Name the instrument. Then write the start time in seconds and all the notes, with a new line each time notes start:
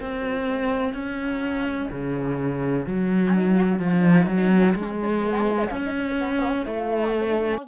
cello
0.00 C4
0.94 C#4
1.90 C#3
2.85 F#3
3.79 F3
4.26 F#3
4.74 G#3
5.70 C#4
6.65 A3